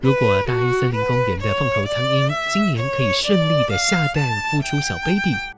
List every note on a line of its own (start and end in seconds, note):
0.03 0.47 B4
0.47 0.92 F#4
0.92 1.38 B4
1.40 1.85 C#5
1.85 2.29 D5
2.29 2.75 E5
2.76 3.22 C#5
3.23 3.69 D5
3.69 4.14 F5
4.14 4.60 A5
4.61 5.53 G5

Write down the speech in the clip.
如果大安森林公园的凤头苍鹰今年可以顺利的下蛋孵出小 baby，